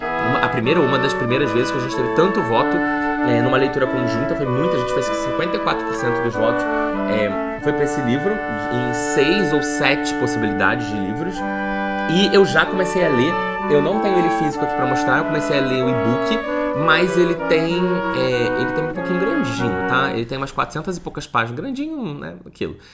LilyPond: <<
  \new Staff \with { instrumentName = "flute" } { \time 4/4 \tempo 4 = 95 e''4 d''2 cis''4 | fis''2 e''4 d''4~ | d''4 cis''4 d''4 e''4 | fis''1~ |
fis''2 g''2 | a''2 g''4 fis''4 | e''2 d''4 cis''8 d''16 e''16 | cis''4 b'4 cis''4 ais'4 | }
  \new Staff \with { instrumentName = "oboe" } { \time 4/4 gis'4 a'4 b'4 a'4~ | a'2. b'4~ | b'4 a'8 g'8 fis'4 b'8 a'8~ | a'1~ |
a'2 b'2 | d''2 cis''4 a'4 | b'4 cis''4. b'4 ais'16 gis'16 | ais'4 fis'4 gis'4 fis'4 | }
  \new Staff \with { instrumentName = "clarinet" } { \time 4/4 b4 fis'4 e'2 | d'2 e'4 fis'4 | e'2 d'4. cis'8 | d'1~ |
d'1 | fis'8 g'8 a'8 fis'8 e'4 d'4~ | d'4 cis'4 d'8 fis'8 g'8 cis'8 | fis'8 e'8 dis'4 cis'2 | }
  \new Staff \with { instrumentName = "bassoon" } { \time 4/4 e4 fis4 gis4 a4 | d4 d'4 cis'4 b4 | gis4 a8 ais8 b8 a8 g8 a8 | d1~ |
d2 g2 | d8 e8 fis8 g8 a4 d'4 | gis4 ais4 b4 e4 | fis4 b,4 f4 fis4 | }
>>